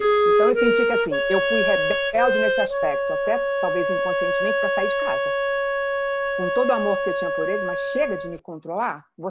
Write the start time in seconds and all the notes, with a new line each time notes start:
0.00 G#4
0.53 A#4
1.10 C#5
2.15 C5
2.69 C#5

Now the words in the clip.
Então eu senti que assim, eu fui rebelde nesse aspecto, até talvez inconscientemente, para sair de casa. Com todo o amor que eu tinha por ele, mas chega de me controlar, vou